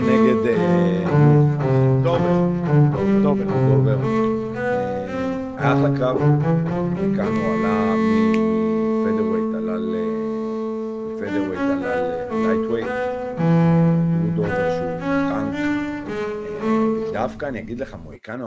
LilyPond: \new Staff \with { instrumentName = "double bass" } { \time 4/4 \tempo 4 = 112 a4 f4 d4 c4 | f4 d8 g4 c4 a8~ | a8 b4 c'4 cis4 d8 | e8 f8 g8 a2~ a8~ |
a1~ | a4 d'8 cis'8 b4 a4 | b4 e2 b4 | cis'4 d'4 gis4 a4 | }